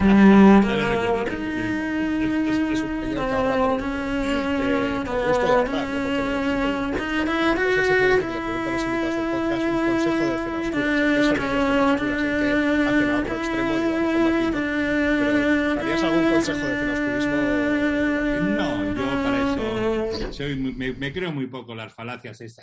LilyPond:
\new Staff \with { instrumentName = "cello" } { \time 4/4 \tempo 4 = 95 g4 ais4 dis'2~ | dis'4 c'4 cis'2 | b4 cis'2 dis'8 e'8 | fis'4 e'2.~ |
e'4 d'4 cis'4 d'4~ | d'4 e'2 d'4~ | d'4 e'4 d'2~ | d'2 cis'4 a4 | }